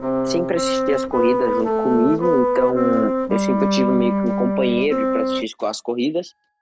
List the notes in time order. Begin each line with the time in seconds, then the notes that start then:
0.00 C3
0.54 C4
1.11 B3
1.63 A3
2.19 B3
2.74 C4
3.28 G3
4.88 C4